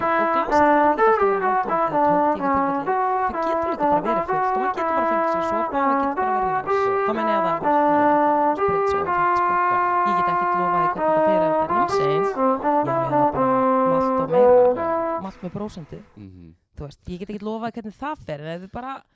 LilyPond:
\new Staff \with { instrumentName = "trombone" } { \time 4/4 \tempo 4 = 126 e'4 d'4 a'8 g'8 fis'8 e'8 | d'4 cis'4 fis'4 e'4 | d'8 e'8 fis'4 e'2 | cis'4 fis'4 g'4 e'4 |
d'2 g'4 f'4~ | f'2. dis'4~ | dis'8 f'8 g'4 c'8 d'8 e'8 d'8 | c'2 b4 e'4 | }